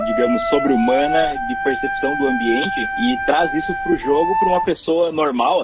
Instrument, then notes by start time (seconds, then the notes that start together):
flute
0.00 E5
0.66 F#5
1.33 G5
4.00 A5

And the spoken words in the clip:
digamos, sobre-humana de percepção do ambiente e traz isso pro jogo pra uma pessoa normal,